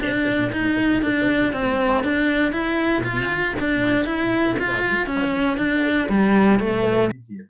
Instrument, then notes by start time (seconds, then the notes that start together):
cello
0.00 D4
0.52 D#4
1.02 D4
1.53 C4
2.04 D4
2.52 E4
3.04 F4
3.59 D4
4.05 E4
4.59 F4
5.06 C#4
5.57 D4
6.09 G3
6.59 A3